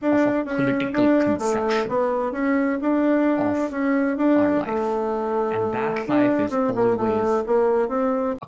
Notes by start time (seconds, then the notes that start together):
0.01 D4
0.45 C#4
0.92 D4
1.38 A3
1.88 B3
2.32 C#4
2.81 D4
3.70 C#4
4.17 D4
4.66 A3
6.07 D4
6.49 C4
6.75 A#3
6.96 A3
7.46 A#3
7.88 C4